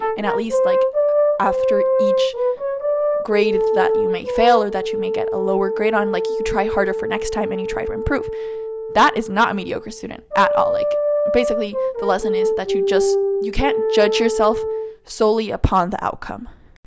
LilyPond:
\new Staff \with { instrumentName = "horn" } { \time 4/4 \tempo 4 = 128 a'8 ais'8 c''4 d''4 c''4~ | c''4 b'8 cis''8 d''4 a'4~ | a'4 b'4 a'2~ | a'1~ |
a'1~ | a'2 d''2~ | d''4 c''8 ais'8 a'4 g'4~ | g'4 a'2. | }